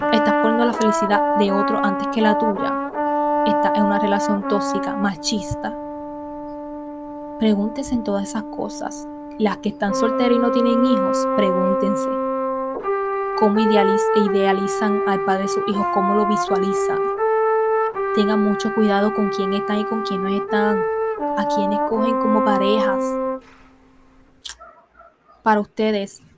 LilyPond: \new Staff \with { instrumentName = "trombone" } { \time 4/4 \tempo 4 = 82 d'4 e'8 d'8 cis'4 d'8 cis'8 | d'2 cis'4 d'4~ | d'1~ | d'4. c'2~ c'8~ |
c'4. g'4 a'4 g'8~ | g'4. f'4 g'4 a'8~ | a'8 g'2.~ g'8 | a'4 d'4 c'2 | }